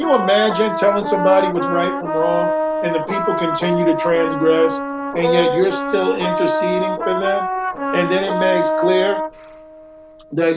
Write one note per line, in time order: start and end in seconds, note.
0.00 0.50 F#4
0.50 1.02 E4
1.02 1.54 D4
1.57 2.04 C#4
2.04 3.08 D#4
3.10 3.62 E4
3.62 4.13 D#4
4.14 5.17 C#4
5.21 5.68 B3
5.68 6.19 C#4
6.22 6.99 D#4
7.00 7.23 E4
7.23 7.74 F#4
7.75 8.27 C#4
8.28 9.32 D#4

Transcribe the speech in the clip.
you imagine telling somebody what's right from wrong, and the people continue to transgress, and yet you're still interceding for them? And then it makes clear that